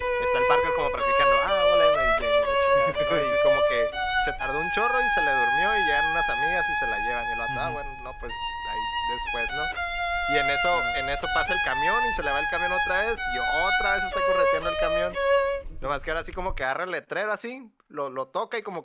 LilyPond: \new Staff \with { instrumentName = "violin" } { \time 4/4 \tempo 4 = 123 b'2 cis''4 d''4 | e''8 d''8 cis''4 d''2 | fis''4 gis''2.~ | gis''1~ |
gis''4 ais''2 gis''8 fis''8 | f''2. fis''8 gis''8 | a''4 gis''2 fis''4~ | fis''4 cis''4 dis''4 cis''4 | }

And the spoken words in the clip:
está el Parker como practicando, ah, hola Mary Jane y la chingada, ¿no? Y como que se tardó un chorro y se le durmió y llegan unas amigas y se la llevan y el vato, ah, Ujú. bueno, no, pues ahí después, ¿no? Y en eso, Ajá. en eso pasa el camión y se le va el camión otra vez y otra vez está correteando el camión. Nomás que ahora así como que agarra el letrero así, lo, lo toca y como